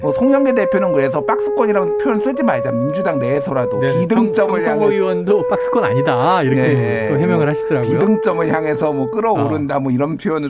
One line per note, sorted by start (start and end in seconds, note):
0.00 1.16 C5
1.16 2.32 G#4
2.32 3.49 C#5
3.51 4.10 B4
4.10 5.25 A4
5.25 6.42 B4
6.45 6.72 A4
6.72 7.00 G#4
7.00 9.33 A4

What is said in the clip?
뭐 송영계 대표는 그래서 박스권이라는 표현 쓰지 말자. 민주당 내에서라도 네. 비등점을 정, 향해 의원도 박스권 아니다 이렇게 네. 또 해명을 뭐 하시더라고요. 비등점을 향해서 뭐 끌어오른다 어. 뭐 이런 표현을